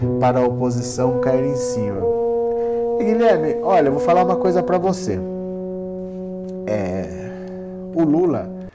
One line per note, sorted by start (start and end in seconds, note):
0.00 0.96 B2
0.99 1.96 B3
1.97 3.88 A#3
3.88 4.81 B3
4.81 8.68 F#3